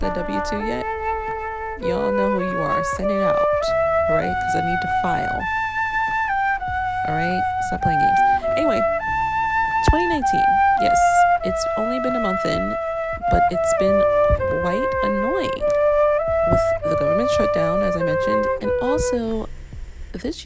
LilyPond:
\new Staff \with { instrumentName = "flute" } { \time 4/4 \tempo 4 = 100 d'4 a'2 b'4 | cis''4 d''4 e''4 fis''4~ | fis''4 a''4. g''8 fis''4~ | fis''4 g''4 e''4 a''4~ |
a''4 g''4 f''4 e''4~ | e''2 f''8 e''8 d''4 | c''2 d''4 e''4 | d''2 c''4 b'4 | }